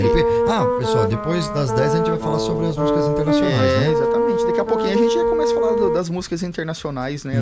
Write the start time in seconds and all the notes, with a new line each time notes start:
0.00 A#3
0.55 B3
0.81 A3
1.10 G#3
1.66 A3
2.17 A2
2.75 D3
3.24 D4
3.56 C4
3.85 A#3
4.65 A3
4.91 A#3